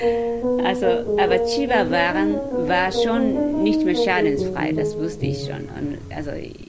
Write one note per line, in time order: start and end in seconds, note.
0.00 0.41 A#3
0.41 0.82 B3
0.82 1.03 A#3
1.06 1.27 G#3
1.27 1.67 A#3
1.67 1.88 B3
1.89 2.10 C#4
2.10 2.30 D#4
2.30 2.51 C#4
2.51 2.67 B3
2.67 2.88 C#4
2.93 3.13 A#3
3.13 3.34 C4
3.35 3.53 D4
3.53 3.93 D#4
3.93 4.14 A#3
4.14 4.34 G#3
4.37 4.57 F#3
4.57 4.75 D#3
4.75 5.16 G#3
5.22 5.63 C#3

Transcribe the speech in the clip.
Also, aber Chiba waren, war schon nicht mehr schadensfrei, das wusste ich schon. Und also,